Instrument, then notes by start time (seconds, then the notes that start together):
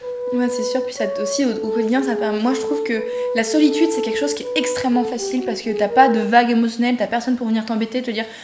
horn
0.00 B4
0.95 C#5
1.47 A4
1.94 G#4
2.45 A4
2.94 B4
3.43 A4
4.41 B4
4.91 A4
5.17 G4
5.37 F#4
5.64 G#4
5.88 A#4